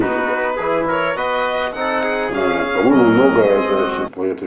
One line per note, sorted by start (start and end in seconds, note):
0.00 0.58 B3
0.00 0.58 D#4
0.00 0.55 F#4
0.00 0.86 B4
0.55 1.15 E3
0.55 1.15 E4
0.55 0.84 G#4
0.87 1.16 A#4
0.87 1.16 C#5
1.15 1.73 B3
1.15 1.73 F#4
1.15 1.74 B4
1.15 1.73 D#5
1.73 2.31 C4
1.73 2.32 D#4
1.73 2.31 F#5
1.79 2.03 A4
2.03 2.88 G#4
2.31 2.90 C#4
2.31 3.48 C#4
2.31 2.92 F5
2.88 3.49 F#3
2.88 3.46 A#4
2.88 4.08 D#5
3.48 4.07 G#3
3.48 4.08 C4
3.48 3.77 G#4
3.78 4.07 F#4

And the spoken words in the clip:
сжигает. Вот. А, по-моему, много это еще планета